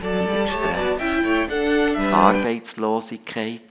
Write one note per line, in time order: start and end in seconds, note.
0.00 0.26 F#3
0.00 0.49 A4
0.00 0.50 D5
0.00 0.98 A5
0.27 0.51 G3
0.49 0.73 A3
0.49 0.74 G4
0.49 0.74 C#5
0.73 0.98 B3
0.73 0.99 F#4
0.73 0.98 D5
0.98 1.23 C#4
0.98 1.49 E4
0.98 1.22 E5
0.98 1.47 G5
1.23 1.47 A3
1.23 1.48 C#5
1.47 1.96 D4
1.47 2.45 D4
1.47 1.98 A4
1.47 1.94 F#5
1.94 2.45 G3
1.94 2.45 B4
1.94 2.18 E5
2.23 2.33 F#5
2.33 2.45 G5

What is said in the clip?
in den Gesprächen. Es kann Arbeitslosigkeit